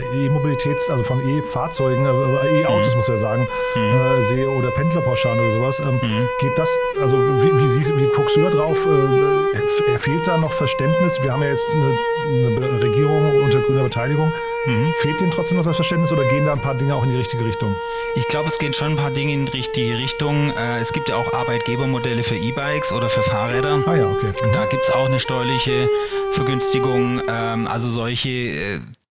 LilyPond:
\new Staff \with { instrumentName = "violin" } { \time 4/4 \tempo 4 = 69 b'2 c''2 | b'4 c''2 b'4 | g'4 gis'4 g'4 gis'8 ais'8 | c''4 ais'4. gis'4. |
ais'2 c''4 ais'4~ | ais'2~ ais'8 a'8 ais'4~ | ais'2 c''4 g'4 | c''4 ais'8 gis'8 g'2 | }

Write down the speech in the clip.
E-Mobilitäts, also von E-Fahrzeugen, äh, E-Autos mhm. muss man ja sagen, mhm. äh, sehe oder Pendlerpauschalen oder sowas. Ähm, mhm. geht das, also wie, wie, siehst, wie guckst du da drauf? Äh, fehlt da noch Verständnis? Wir haben ja jetzt eine, eine Regierung unter grüner Beteiligung. Mhm. Fehlt Ihnen trotzdem noch das Verständnis oder gehen da ein paar Dinge auch in die richtige Richtung? Ich glaube, es gehen schon ein paar Dinge in die richtige Richtung. Äh, es gibt ja auch Arbeitgebermodelle für E-Bikes oder für Fahrräder. Ah ja, okay. Mhm. Da gibt es auch eine steuerliche Vergünstigung. Ähm, also solche äh,